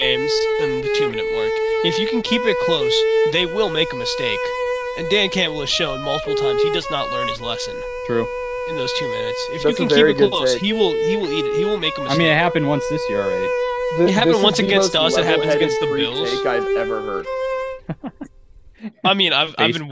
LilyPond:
\new Staff \with { instrumentName = "violin" } { \time 4/4 \tempo 4 = 108 a'4. gis'8 a'2 | b'4 a'4 b'2~ | b'2~ b'16 dis''4 gis'8.~ | gis'16 cis''4 b'2~ b'8.~ |
b'2.~ b'16 a'8.~ | a'16 gis'4 cis''4 b'4.~ b'16~ | b'2. a'4~ | a'4 g'2 c''4 | }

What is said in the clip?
games and the two minute mark. If you can keep it close, they will make a mistake. And Dan Campbell has shown multiple times he does not learn his lesson True. in those two minutes. If That's you can keep it close, take. he will he will eat it. He will make a I mistake. I mean, it happened once this year already. The- It happened once against us, it happens against the Bills. pre-take I've ever heard. I mean, I've I've been freak.